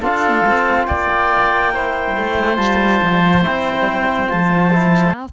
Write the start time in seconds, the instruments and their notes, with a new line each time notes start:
0.00 cello D4, trombone F4, oboe A4, clarinet F5
0.46 cello C4
0.85 cello A#3, oboe D5, clarinet G5
1.73 trombone E4, oboe C5
2.16 cello A3
2.56 cello G3, trombone F4, clarinet A5
3.02 cello F3
3.42 cello C4, trombone E4, clarinet G5
4.26 cello F3, trombone F4, clarinet A5
4.72 trombone E4